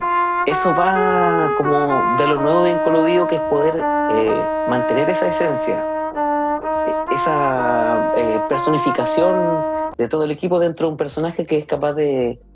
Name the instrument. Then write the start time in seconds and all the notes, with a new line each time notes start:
trombone
0.01 F4
0.50 F#4
0.94 G#4
1.64 F#4
1.89 F4
2.36 D#4
3.78 D4
4.27 D#4
6.14 D4
6.62 D#4
7.07 F4
7.58 D#4
8.51 F4
8.98 D#4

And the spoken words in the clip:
Eso va como de lo nuevo de Incluido, que es poder eh, mantener esa esencia, esa eh, personificación de todo el equipo dentro de un personaje que es capaz de